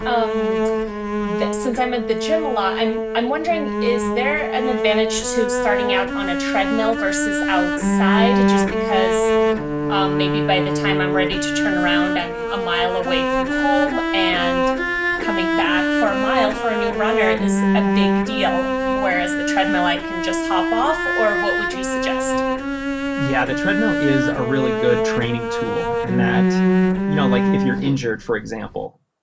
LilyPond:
\new Staff \with { instrumentName = "cello" } { \time 4/4 \tempo 4 = 69 a4 gis4 a2 | gis4 a4 b4 cis'4 | d'4 g4 a4 d4~ | d4 d'4 ais4 c'8 d'8 |
e'8 c'8 f'8 e'8 d'8 c'8 ais8 a8 | g4 c'4 d'4 e'4 | f'4 c'4 cis'4 d'4 | a4 ais4 fis4 g4 | }